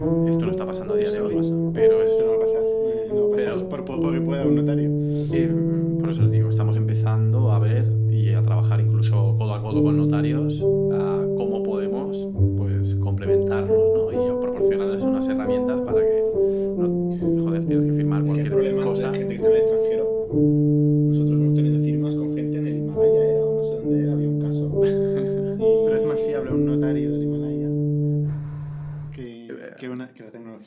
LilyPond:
\new Staff \with { instrumentName = "tuba" } { \time 4/4 \tempo 4 = 68 e8 fis8 gis8 e8 a4. gis8 | fis8 e8 d4 e4 a,4~ | a,2. d4 | g2 g,4 g8 a8 |
b8 g8 c'8 b8 a8 g8 f8 e8 | d4 g4 a4 d4~ | d2 a4 d4 | g4 a4 d2 | }